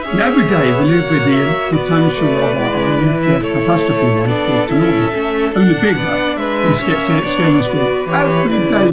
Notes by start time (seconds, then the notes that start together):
0.00 C#4 G#4 C#5 E5
0.47 B3
0.85 A#3 F#4 F#5
1.31 E5
1.72 B3 B4 D5
2.15 A3
2.56 G#3 E4
3.04 E3
3.21 E5
3.40 A3 A4 C#5
4.26 B3 D4 D5
4.68 C#4 E4 E5
5.12 A3 C#4
5.52 D4 F#5
5.95 B3 D5
6.36 G#3 B4 E5
6.79 A#3 C#4 C#5
7.22 B3 D4 D5
7.65 F#4 B4
8.05 E3 G4 C#5
8.48 C#3 E4 D5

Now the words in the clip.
And every day we live with the potential of a, nuclear catastrophe like Chernobyl, only bigger in scale, scale and scope, every day